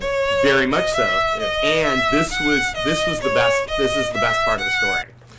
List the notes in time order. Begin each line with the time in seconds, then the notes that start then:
0.00 C#5
0.71 D#5
0.94 E5
1.39 D#5
1.82 E5
2.30 F#5
2.74 D#5
3.21 C#5
3.67 D#5
4.14 E5
4.58 F#5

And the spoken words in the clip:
that. Very much so. Yeah. And this was this was the best. This is the best part of the story.